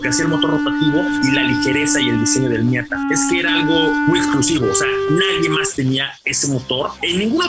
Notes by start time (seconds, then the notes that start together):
0.00 D4
2.89 C#4
3.42 D4
4.58 G4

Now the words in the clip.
que hacía el motor rotativo y la ligereza y el diseño del Miata. Es que era algo muy exclusivo, o sea, nadie más tenía ese motor en ninguna